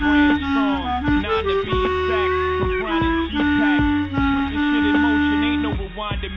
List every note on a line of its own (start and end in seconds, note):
0.00 0.39 D4
0.39 0.80 C#4
0.82 1.01 B3
1.01 1.22 D4
1.26 1.43 A4
1.43 1.64 G4
1.66 2.86 F#4
2.86 3.27 E4
3.32 4.09 D4
4.09 4.50 C#4
4.52 5.75 D4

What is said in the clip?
grand strong, nine to be exact, from grinding G-packs. Put this shit in motion, ain't no rewinding